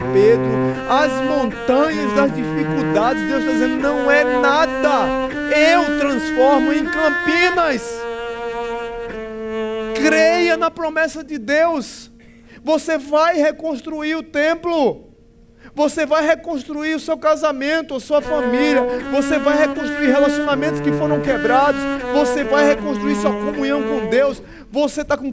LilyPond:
\new Staff \with { instrumentName = "cello" } { \time 4/4 \tempo 4 = 79 c4 c'4 ais8 gis8 dis4 | dis'4 b4 c'4 d'4 | dis'4 f'4 ais2 | a2 ais2~ |
ais1~ | ais1 | b4 cis'4 d'4 d4 | d'8 cis'8 b8 a8 gis4 a4 | }